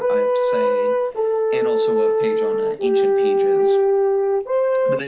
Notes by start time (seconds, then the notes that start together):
0.00 B4
1.14 A4
2.79 G4
4.45 C5